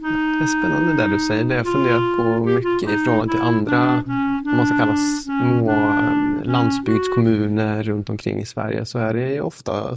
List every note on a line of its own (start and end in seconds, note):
0.00 1.60 D#4
1.62 2.42 F4
2.43 2.61 G4
2.61 2.81 F4
2.83 3.23 D#4
3.24 3.63 E4
3.63 4.03 D4
4.04 4.42 C#4
4.42 5.22 D4
5.24 5.63 C#4
5.63 6.43 D4
6.43 6.83 C#4
6.83 7.23 F#4